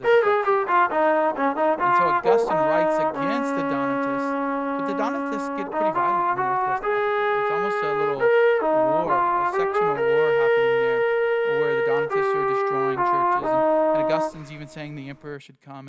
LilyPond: \new Staff \with { instrumentName = "trombone" } { \time 4/4 \tempo 4 = 134 ais'8 gis'8 g'8 f'8 dis'4 cis'8 dis'8 | f'4 ais8 dis'4. cis'4~ | cis'1~ | cis'8. dis'8 f'4 fis'4 gis'8.~ |
gis'2~ gis'16 ais'4 dis'8.~ | dis'16 f'4 g'8 gis'8 ais'4.~ ais'16~ | ais'2. g'4~ | g'4 f'4 dis'2 | }